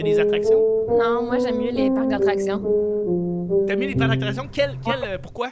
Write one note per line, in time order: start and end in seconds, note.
0.00 0.43 G#3
0.43 0.87 A3
0.87 1.29 A#3
1.29 1.73 B3
1.75 2.17 C4
2.17 2.61 G3
2.62 3.05 G#3
3.05 3.48 F3
3.48 3.92 G3
3.94 4.38 C3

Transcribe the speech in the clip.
des attractions. Non, moi, j'aime mieux les parcs d'attractions. T'aimes mieux les parcs d'attractions? Quelle, quelle, euh, pourquoi?